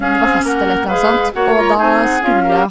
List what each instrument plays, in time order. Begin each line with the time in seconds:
0.00 bassoon C#4, clarinet C#4, oboe G#4, flute F5
0.21 bassoon C4
0.43 bassoon A#3, oboe A#4, flute F#5
0.87 bassoon G#3, clarinet G#4, oboe B4, flute F5
1.32 bassoon A#3, clarinet F#4, oboe C#5, flute F#5
1.55 clarinet F4, flute A#5
1.76 bassoon C4, clarinet D#4, oboe G#4, flute G#5
2.01 flute F#5
2.21 bassoon C#4, clarinet F4, flute F5
2.43 clarinet G4, oboe A#4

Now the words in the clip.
Det var fest eller et eller annet sånt, og da skulle